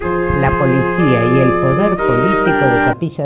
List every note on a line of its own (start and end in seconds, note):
0.00 1.98 F3
0.00 1.98 F4
0.00 1.96 G#4
0.00 0.98 C5
0.98 1.96 D5
1.96 2.93 G3
1.96 2.46 D#4
1.96 2.93 A#4
1.96 2.45 D#5
2.45 2.93 D4
2.45 2.93 G5